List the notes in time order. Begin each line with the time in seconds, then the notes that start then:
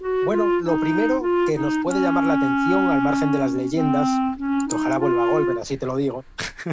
0.00 F#4
0.30 F4
0.63 D#4
1.20 F4
1.52 D#4
1.86 C#4
3.73 C4
4.36 C#4
4.66 D#4
4.97 F4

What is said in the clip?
Bueno, lo primero que nos puede llamar la atención, al margen de las leyendas, que ojalá vuelva a Golver, así te lo digo.